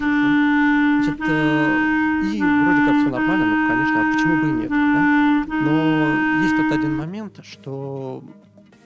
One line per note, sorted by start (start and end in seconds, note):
0.00 1.17 D4
1.18 2.34 D#4
2.36 3.12 D4
3.12 4.67 D#4
4.67 5.45 D4
5.47 7.03 D#4